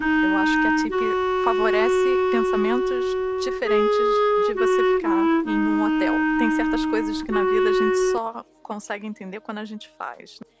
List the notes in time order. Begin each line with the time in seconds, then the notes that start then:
0.00 D#4
0.88 F#4
3.63 G#4
4.54 F#4
5.00 E4
5.43 D#4
7.29 F#4